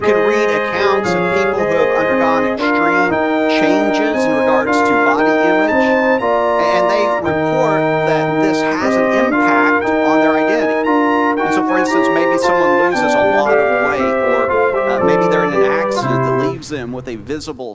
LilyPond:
<<
  \new Staff \with { instrumentName = "trumpet" } { \time 4/4 \tempo 4 = 116 dis''2 f''4 dis''4~ | dis''4 f''4 g''2 | gis''4 f''4 g''4 a''4 | ais''2 g''2~ |
g''4 dis''4 f''4 g''4~ | g''8 gis''8 ais''4 g''8 gis''8 ais''4 | a''4 g''4 f''4 e''4 | f''8 e''8 d''2 c''4 | }
  \new Staff \with { instrumentName = "horn" } { \time 4/4 c''2 cis''4 c''4~ | c''4 ais'2. | c''4 ais'2 c''4 | d''2 ais'2~ |
ais'4 c''4 ais'2~ | ais'2~ ais'8 c''8 cis''8 c''8~ | c''4 d''2 c''4~ | c''2 b'4 g'4 | }
  \new Staff \with { instrumentName = "trombone" } { \time 4/4 gis'1~ | gis'4 f'4 dis'2~ | dis'4 f'4 dis'2 | f'2 dis'2~ |
dis'4 g'4 f'4 dis'4~ | dis'4 f'4 fis'4 g'4 | f'4 d'4 g'2 | f'8 g'8 a'4 g'8. f'16 e'4 | }
  \new Staff \with { instrumentName = "tuba" } { \time 4/4 gis4. g8 f8 g8 gis8 ais8 | c'4 d'4 dis'4 d'4 | c'4 d'4 dis'4 c'4 | ais2 dis2 |
dis'4 c'4 d'4 dis'4~ | dis'4 d'4 dis'4 e'4 | f'4 b8 g8 a8 b8 c'8 b8 | a8 g8 f4 g4 c4 | }
>>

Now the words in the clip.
can read accounts of people who have undergone extreme changes in regards to body image, and they report that this has an impact on their identity. And so, for instance, maybe someone loses a lot of weight, or uh, maybe they're in an accident that leaves them with a visible